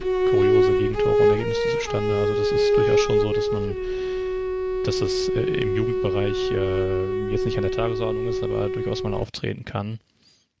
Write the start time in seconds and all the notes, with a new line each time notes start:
0.00 F#4
0.93 G#4
1.39 A#4
1.85 G#4
3.69 F#4